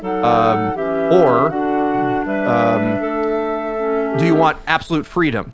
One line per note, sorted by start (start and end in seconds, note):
0.00 0.75 F#3
0.00 0.75 D#4
0.00 0.75 A4
0.00 0.76 F#5
0.75 1.49 E3
0.75 1.50 C#4
0.75 1.49 G4
0.75 1.49 E5
1.49 2.24 D3
1.49 3.75 D4
1.49 2.24 F#4
1.49 2.24 F#5
2.24 2.99 G3
2.24 3.00 B4
2.24 4.50 E5
3.00 4.50 A3
3.00 4.11 A4
3.77 4.52 C#4
4.11 4.48 G4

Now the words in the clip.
um, or um, do you want absolute freedom?